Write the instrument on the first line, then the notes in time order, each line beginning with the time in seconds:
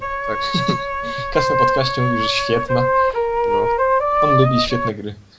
flute
0.01 C#5
1.34 C5
1.78 C#5
2.68 C5
3.13 A#4
3.77 C5
3.99 D5
4.43 D#5
4.69 C#5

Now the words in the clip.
Tak. Kas na podcaście mówił, że świetna. No. On lubi świetne gry.